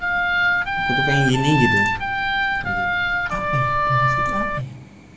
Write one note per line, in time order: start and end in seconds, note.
0.00 0.65 F5
0.65 1.31 G5
1.33 1.99 A5
2.00 2.64 G5
2.64 3.29 F5
3.29 4.61 D5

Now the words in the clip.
aku tuh pengen gini gitu. Kayak gitu. Apa ya dewasa itu apa ya?